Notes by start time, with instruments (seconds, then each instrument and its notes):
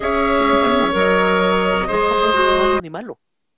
0.00 bassoon C#4, clarinet G#4, oboe C#5, flute E5
0.91 bassoon F#3, clarinet A#4, flute D#5
1.87 bassoon G#3, clarinet G#4, oboe C5
2.33 clarinet F#4